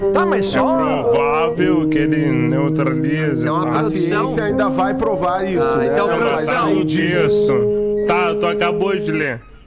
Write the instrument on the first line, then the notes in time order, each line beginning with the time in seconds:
tuba
0.00 G3
0.53 C4
1.02 A#3
1.58 D#3
4.48 C4
5.00 C#4
5.54 A#3
6.58 D#3
7.12 G#3